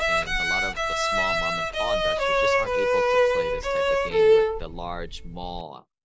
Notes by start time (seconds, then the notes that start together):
0.00 E5
0.26 F#5
0.76 E5
1.73 D#5
2.18 C#5
2.65 B4
3.62 C#5
4.11 A4